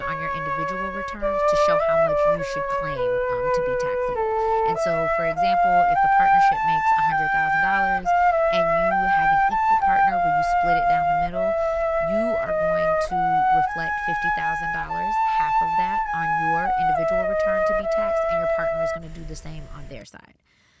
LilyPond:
\new Staff \with { instrumentName = "flute" } { \time 4/4 \tempo 4 = 101 cis''2 d''4 e''8 d''8 | cis''4 b'2 a'4 | e''4 f''4 g''4 a''4 | g''4. f''8 e''4 g''4 |
a''8 g''8 f''2 e''4~ | e''4 dis''4 fis''4 gis''4~ | gis''4 a''2 gis''4 | fis''8 e''8 dis''4 e''2 | }